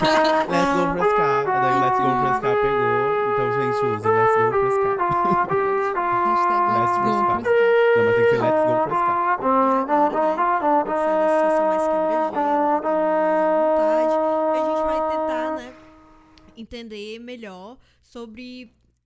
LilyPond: \new Staff \with { instrumentName = "trombone" } { \time 4/4 \tempo 4 = 123 dis'4 cis'4 gis'4 fis'4~ | fis'4 gis'2.~ | gis'16 a'4 g'4 f'4 g'8.~ | g'16 f'2. ais'8.~ |
ais'4~ ais'16 dis'4 f'4 c'8.~ | c'16 d'8 dis'8 f'8 d'8 dis'4.~ dis'16~ | dis'4~ dis'16 d'4 dis'4.~ dis'16~ | dis'1 | }